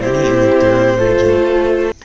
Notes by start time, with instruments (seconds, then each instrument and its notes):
0.00 cello C4, viola E4, violin G4 C5
0.97 cello A3, viola F4, violin A4